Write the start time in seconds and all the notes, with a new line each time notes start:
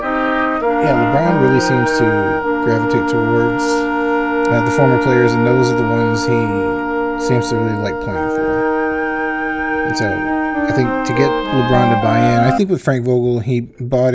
0.00 C4 D#4 G4 D#5
0.60 A#3 D4 A#4 F5
0.91 G#3
1.22 G3 D#4 G5
1.53 F3
1.82 D#3
2.40 A#3 D4 F5
8.08 D#3 D#4 G5
10.24 D#4
10.53 D4
10.81 C4 C5
11.13 A#3
11.43 G#3 G#5
11.70 G3 G5
12.01 G#3 D4 F5
12.33 C4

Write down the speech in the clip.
yeah, LeBron really seems to gravitate towards uh, the former players, and those are the ones he seems to really like playing for. And so I think to get LeBron to buy in, I think with Frank Vogel, he bought